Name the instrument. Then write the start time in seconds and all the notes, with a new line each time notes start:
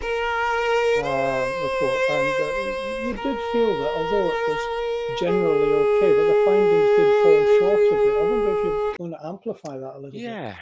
violin
0.01 A#4
1.03 C5
3.16 A#4
5.25 G#4